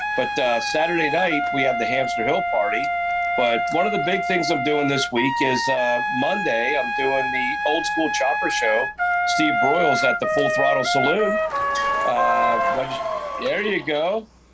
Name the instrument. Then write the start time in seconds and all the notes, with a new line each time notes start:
trumpet
0.00 G#5
1.29 F5
5.16 A#5
5.76 G#5
8.97 F5
10.22 D#5
10.84 F5
11.18 D#5
11.51 C#5
12.16 C5